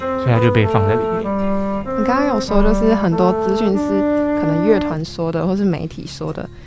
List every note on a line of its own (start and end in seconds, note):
0.00 0.31 C4
0.33 0.62 B3
0.62 1.22 A3
1.22 1.84 G3
1.84 2.46 C4
2.47 3.09 G3
3.10 3.72 A3
3.72 4.95 D4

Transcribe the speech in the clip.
所以它就被放在里面。你刚刚有说就是很多资讯是可能乐团说的或是媒体说的，